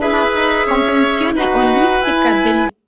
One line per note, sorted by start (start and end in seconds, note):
0.00 0.34 E4
0.00 1.34 G#4
0.00 0.67 B4
0.00 1.33 E5
0.35 0.66 D#4
0.66 1.33 C#4
0.66 1.34 C#5
1.35 2.00 D#4
1.35 2.04 F#4
1.35 2.69 B4
1.35 2.02 F#5
2.00 2.68 E4
2.00 2.69 E4
2.00 2.69 G#5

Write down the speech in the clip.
una comprensione olistica del